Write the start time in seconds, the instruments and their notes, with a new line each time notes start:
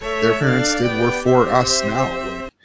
0.01 cello A3, viola A4, violin C#5 E5
0.40 cello D4, violin D5 F5
0.83 cello B3, viola G4, violin G5
1.24 cello C4, violin C5 E5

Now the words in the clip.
their parents did were for us now like